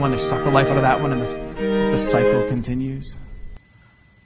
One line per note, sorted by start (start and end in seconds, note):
0.00 1.54 D#3
0.00 1.55 A#3
0.00 1.54 G4
0.00 1.53 D#5
1.54 2.05 G3
1.54 2.57 D#4
1.54 2.05 A#4
1.54 2.04 A#4
2.04 2.56 G#3
2.04 2.55 G#4
2.04 2.55 C5